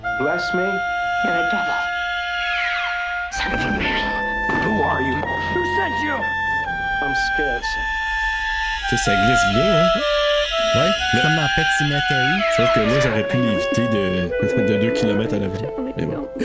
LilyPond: \new Staff \with { instrumentName = "clarinet" } { \time 4/4 \tempo 4 = 126 f''1~ | f''2. g''4 | a''2. ais''4~ | ais''4 a''4 g''2 |
a''2~ a''8 g''8 f''4 | e''4 d''4 e''4 fis''4 | g''4 fis''4 e''4 d''8 cis''8~ | cis''2 b'2 | }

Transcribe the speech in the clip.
Bless me? You're a devil. Son of a man. Who are you? Who sent you? I'm scared, sir. Tu sais, ça glisse bien, hein? Ouais, c'est comme dans Pet Cemetery. Sauf que moi, j'aurais pu l'éviter de, de 2 km à l'avant. Mais bon.